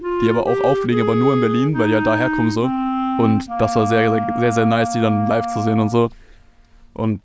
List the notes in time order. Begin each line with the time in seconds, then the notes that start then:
0.00 F4
0.43 G4
0.89 G#4
1.71 D#4
2.58 C4
3.46 A#3